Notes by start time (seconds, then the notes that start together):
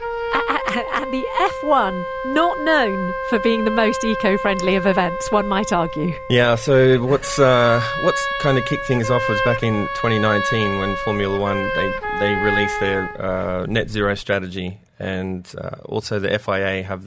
0.00 A#4
0.58 C5
7.21 C#5
9.02 C5
9.60 C#5
11.44 C5
12.01 G#4